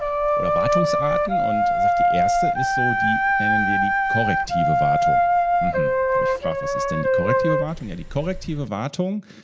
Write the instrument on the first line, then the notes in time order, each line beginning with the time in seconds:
flute
0.00 D5
1.28 F5
2.54 G5
4.49 F5
5.73 C5
6.41 C#5
7.03 C5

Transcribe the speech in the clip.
oder Wartungsarten und sagt, die erste ist so, die nennen wir die korrektive Wartung. Mhm. Habe ich gefragt, was ist denn die korrektive Wartung? Ja, die korrektive Wartung